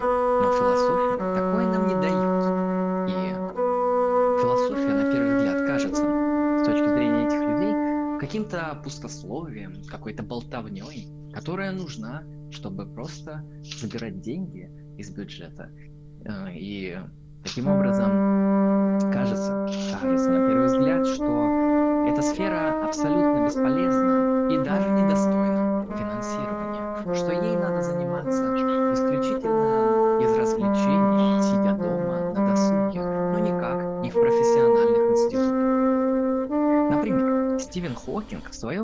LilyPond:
\new Staff \with { instrumentName = "bassoon" } { \time 4/4 \tempo 4 = 51 b4 fis2 b4 | cis'4 d'2 d4~ | d1~ | d2. g4~ |
g4 c'4 d'4 dis'8 d'8 | c'4 g4 gis4 f4 | c'4 a4 g4 f8 g8 | f4 ais4 c'4 d'8 c'8 | }